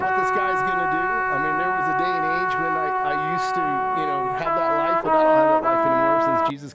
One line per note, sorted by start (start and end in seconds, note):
0.00 4.44 F#4
4.44 5.04 E4
5.05 5.62 D#4
5.62 6.50 E4